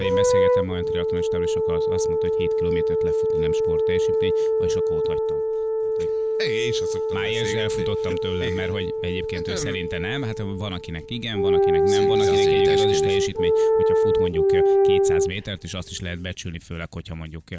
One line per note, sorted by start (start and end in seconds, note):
0.00 0.67 B4
0.67 11.33 A4
11.33 13.33 G4
13.35 14.33 A4
14.33 15.33 G4